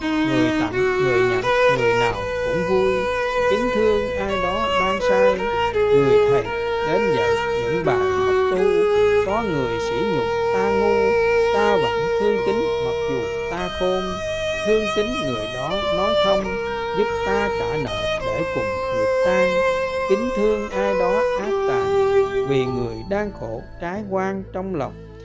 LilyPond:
\new Staff \with { instrumentName = "violin" } { \time 4/4 \tempo 4 = 84 dis'4 fis'4 b'8 ais'8 b'4~ | b'2 cis''4 b'8 ais'8 | gis'4 ais'2 fis'4 | gis'4 ais'2.~ |
ais'2. dis''4~ | dis''2 d''4 ais'4~ | ais'4 dis''8 c''2~ c''8~ | c''4 b'4 g'2 | }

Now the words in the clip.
người tặng, người nhận, người nào cũng vui kính thương ai đó đang sai, người thầy đến dạy những bài học tu. Có người sỉ nhục ta ngu, ta vẫn thương kính mặc dù ta khôn. Thương kính người đó nói không giúp ta trả nợ để cùng nghiệp tan kính thương ai đó ác tàn, vì người đang khổ trái quan trong lòng.